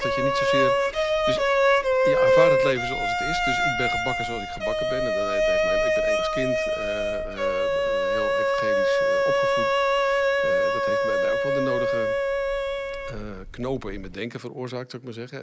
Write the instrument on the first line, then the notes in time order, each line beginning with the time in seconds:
violin
0.00 C#5
0.93 D#5
1.38 C#5
1.83 C5
2.76 F5
4.59 D#5
7.36 C#5